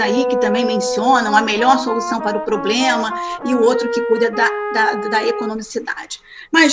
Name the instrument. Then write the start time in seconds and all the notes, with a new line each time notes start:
trombone
0.00 B3
1.23 C#4
1.57 D#4
1.86 F4
2.18 D#4
2.50 C#4
2.78 D#4
3.09 F4
3.41 C#4
3.70 A#4
4.33 G#4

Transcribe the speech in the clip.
aí que também mencionam a melhor solução para o problema e o outro que cuida da, da, da economicidade. Mas,